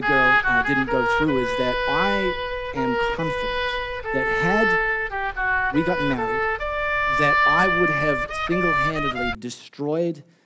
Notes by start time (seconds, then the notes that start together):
0.01 G#4
0.43 F#4
0.63 G#4
0.87 A#4
1.27 B4
2.75 A#4
3.17 B4
4.03 A4
5.10 G4
5.36 F#4
5.73 B4
6.17 A4
6.59 D5
8.28 D#5
8.50 D5
8.94 D#5
9.14 F5